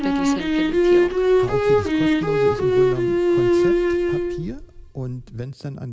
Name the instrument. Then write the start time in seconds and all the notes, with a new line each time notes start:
viola
0.00 C#4
0.39 D#4
0.72 F4
1.10 F#4
1.48 G#4
1.85 D#4
2.22 G#4
2.58 F#4
2.95 F4